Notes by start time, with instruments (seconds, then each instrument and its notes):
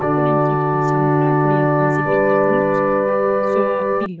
0.00 tuba D3, trombone D4, horn F#4, trumpet D5
2.05 tuba G3, horn B4
3.07 trombone G4